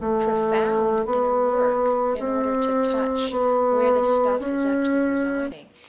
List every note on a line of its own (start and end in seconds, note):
0.00 1.05 A3
1.05 2.16 B3
2.19 3.30 C4
3.30 4.39 B3
4.39 5.50 C#4